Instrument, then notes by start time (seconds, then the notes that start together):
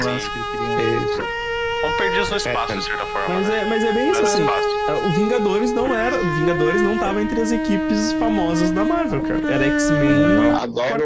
cello
0.01 G#4
1.21 A#4
2.32 G#4
5.88 F4
7.08 D#4
9.42 D4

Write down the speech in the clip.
lance Sim. que ele queria. Isso. São perdidos no espaço, É, de certa forma. Mas né? é, mas é bem isso, assim. é, O Vingadores não era. O Vingadores não tava entre as equipes famosas da Marvel, cara. Era X-Men e Adoro,